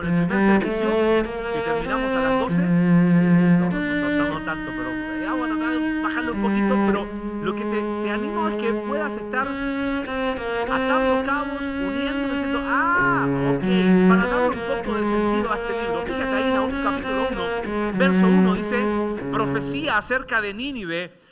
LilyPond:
\new Staff \with { instrumentName = "cello" } { \time 4/4 \tempo 4 = 97 f8 g8 a4 ais4 c'4 | f2 d'4 dis'4~ | dis'2~ dis'16 g4 gis8.~ | gis2.~ gis16 cis'8.~ |
cis'16 c'8 ais8 c'4 cis'4.~ cis'16~ | cis'4 cis4 fis4 b8 ais8 | gis4 ais4 c'4 cis'8 c'8 | ais8 gis8 fis4 gis4 cis4 | }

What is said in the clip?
en el primer servicio, que terminamos a las 12. Eh, no, no, tanto, pero eh, a tratar de bajarlo un poquito, pero lo que te, animo es que puedas estar atando cabos, uniendo, diciendo, ah, ok, para darle un poco de sentido a este libro. Fíjate ahí en Nahum capítulo 1, verso 1 dice, profecía acerca de Nínive,